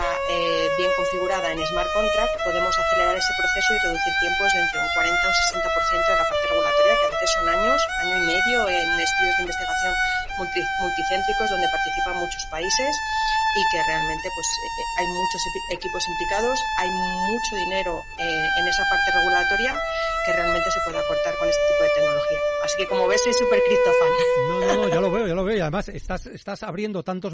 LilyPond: \new Staff \with { instrumentName = "violin" } { \time 4/4 \tempo 4 = 76 cis''2 dis''4 e''4 | fis''4 g''4 f''4 e''4 | d''4 e''4 fis''4 g''4 | fis''4 g''2. |
a''2 ais''2 | a''2. g''4~ | g''4 e''4. d''4.~ | d''4 b'2. | }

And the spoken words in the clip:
eh, bien configurada en smart contract podemos acelerar ese proceso y reducir tiempos de entre un 40 y un 60% de la parte regulatoria, que a veces son años, año y medio en estudios de investigación multi, multicéntricos donde participan muchos países y que realmente pues eh, hay muchos equipos implicados, hay mucho dinero en, en, esa parte regulatoria que realmente se puede acortar con este tipo de tecnología. Así que como ves soy súper criptofan. No, no, no, ya lo veo, ya lo veo y además estás, estás abriendo tantos